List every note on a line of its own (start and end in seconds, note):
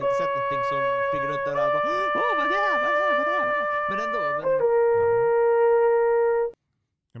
0.00 1.53 C#5
1.53 4.42 D5
4.43 4.60 C5
4.60 6.52 A#4